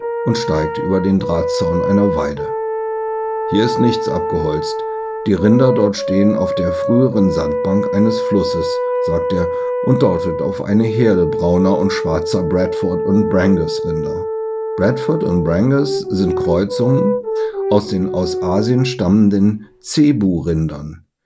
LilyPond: \new Staff \with { instrumentName = "horn" } { \time 4/4 \tempo 4 = 101 ais'2 b'2 | a'1~ | a'4 b'4 cis''2 | b'1~ |
b'2 a'2~ | a'1~ | a'2~ a'8 g'8 fis'4 | b'4 a'8 g'8 fis'2 | }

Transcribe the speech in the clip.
und steigt über den Drahtzaun einer Weide. Hier ist nichts abgeholzt. Die Rinder dort stehen auf der früheren Sandbank eines Flusses, sagt er und deutet auf eine Herde brauner und schwarzer Bradford und Brangus Rinder. Bradford und Brangus sind Kreuzungen aus den aus Asien stammenden Cebu-Rindern.